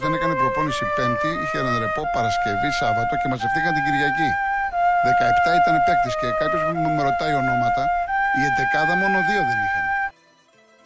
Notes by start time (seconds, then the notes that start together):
0.00 C5
0.67 D5
1.32 D#5
2.02 F5
3.39 G5
4.71 F5
6.05 D#5
6.74 F5
8.07 G5